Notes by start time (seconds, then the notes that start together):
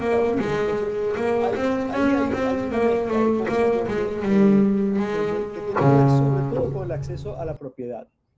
0.00 A#3
0.39 G#3
1.16 A#3
1.55 C4
1.92 C#4
2.33 C4
2.71 A#3
3.08 A3
3.48 A#3
3.87 G#3
4.22 G3
4.99 G#3
5.80 C#3